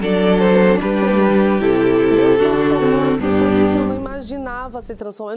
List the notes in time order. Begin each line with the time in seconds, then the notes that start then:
0.00 F#3 D4 A4 D5
0.38 C5
0.80 G3 G4 B4
1.60 C3 E4 A4
2.38 D3 D4 F#4
2.81 C4
3.19 G2 B3 D4 G4